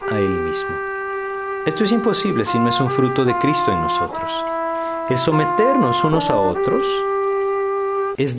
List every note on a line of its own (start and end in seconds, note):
0.01 2.45 G4
2.45 2.86 F4
2.86 3.27 G4
3.27 4.08 F4
4.12 5.30 E4
5.30 6.12 F4
6.14 6.54 D4
6.54 8.15 G4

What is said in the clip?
a él mismo. Esto es imposible si no es un fruto de Cristo en nosotros. El someternos unos a otros es